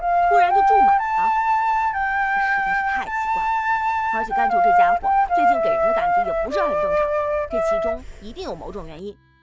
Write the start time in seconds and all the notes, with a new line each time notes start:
0.00 F5
0.49 G5
0.98 A5
1.93 G5
3.05 A5
4.29 G5
4.49 F5
5.02 G5
5.29 F5
5.54 E5
6.00 F5
6.24 E5
6.50 D5
7.49 E5